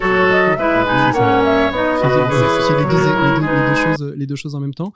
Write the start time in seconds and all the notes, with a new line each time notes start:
0.00 F#3 F#4 A4 C#5
0.30 D#5
0.56 G#3 E4 B4 E5
0.85 D#4 G#5
1.12 A#3 C#4 C#5 F#5
1.44 E5
1.71 B3 D#4 D#5
1.99 F#4 B4
2.25 E3 G#4 C#5
2.82 F#3 F#4 A#4
3.13 E4
3.40 G#3 D#4 G#4 B4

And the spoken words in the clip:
suivre le cours et donc euh, Faisiez- avancer sur ce les, projet. deux, les, deux, les, deux choses, les deux choses en même temps.